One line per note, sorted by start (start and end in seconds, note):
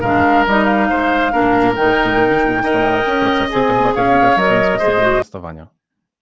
0.00 0.46 G#3
0.00 0.47 D4
0.00 0.87 A#4
0.00 0.44 F5
0.46 0.90 G3
0.46 1.31 D#4
0.46 0.64 D#5
0.64 1.73 F5
0.89 1.32 G#3
0.89 1.32 C5
1.31 1.76 A#3
1.31 1.74 D4
1.31 2.62 A#4
1.74 2.61 D#3
1.74 2.62 D#4
1.74 3.48 G5
2.61 3.05 D#4
2.61 3.49 A#4
2.61 3.94 D#5
3.06 3.49 C#4
3.49 3.95 C4
3.49 4.36 G#4
3.49 3.94 G#5
3.95 4.36 C#4
3.95 4.78 C#5
3.95 4.37 F5
4.36 4.79 F#3
4.36 4.81 A#4
4.36 5.22 D#5
4.78 5.22 G#3
4.78 5.01 G#4
4.78 5.22 C5
5.01 5.22 F#4